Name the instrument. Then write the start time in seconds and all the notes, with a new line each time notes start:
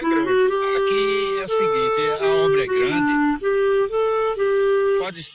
clarinet
0.01 E4
0.25 F#4
0.48 G4
1.47 A4
2.19 G4
2.65 F#4
2.89 D4
3.40 G4
3.89 A4
4.36 G4